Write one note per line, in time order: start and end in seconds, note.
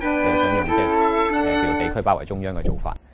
0.00 0.66 B3
0.00 0.65 D4
0.00 0.64 B4
0.00 0.96 G5
0.66 1.30 C#4
0.66 1.30 E4
0.66 1.95 A4
1.00 1.32 E5
1.30 1.93 D4
1.30 1.94 D4
1.30 1.96 F#5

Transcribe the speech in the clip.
佢系想用即系诶叫做地区包围中央嘅做法，